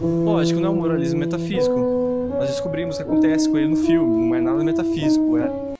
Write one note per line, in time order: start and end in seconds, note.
0.00 1.53 E3
1.53 2.29 B3
2.29 3.06 C#4
3.08 3.83 D#4
3.83 4.98 E4
5.01 5.40 D#4
5.40 5.76 C#4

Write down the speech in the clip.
Lógico, não é um moralismo metafísico. Nós descobrimos o que acontece com ele no filme, não é nada metafísico, é.